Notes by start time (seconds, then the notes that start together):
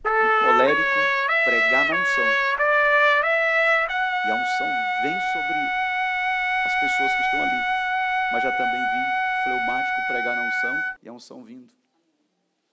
0.05 A4
0.66 C#5
1.28 E5
1.92 C#5
2.58 D5
3.23 E5
3.89 F#5